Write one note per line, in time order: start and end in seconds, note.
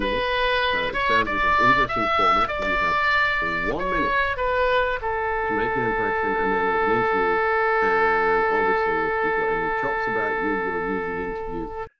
0.00 0.93 B4
0.93 1.24 C#5
1.25 1.88 D5
1.88 2.48 E5
2.48 3.73 D5
3.78 4.37 C#5
4.37 4.99 B4
5.01 11.87 A4